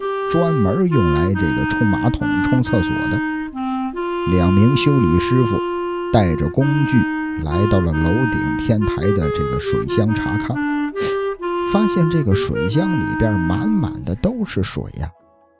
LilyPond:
\new Staff \with { instrumentName = "clarinet" } { \time 4/4 \tempo 4 = 137 g'2 f'4 dis'4~ | dis'4 d'4 dis'2 | c'4 f'2.~ | f'2. dis'4~ |
dis'4 f'4 dis'2 | f'8 g'8 gis'4 g'8 f'8 dis'4 | d'4 g'4 f'2 | g'8 ais'8 dis'2. | }